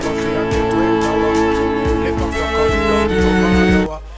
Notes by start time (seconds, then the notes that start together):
0.00 A2 C#4 E4 A4
2.31 A3 A4 E5
2.71 G#3
3.08 F#3 D#4 F#5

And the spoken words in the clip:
kon si a te twin tower. Le fok so kondom tomadowa